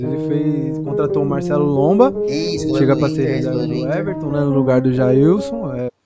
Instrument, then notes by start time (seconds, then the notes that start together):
tuba
0.02 D#3
0.85 G#3
1.07 G3
1.28 F3
1.74 G3
2.13 G#3
2.56 D#3
4.06 D#4
4.29 C#4
4.48 C4
4.96 G#3
5.34 C#4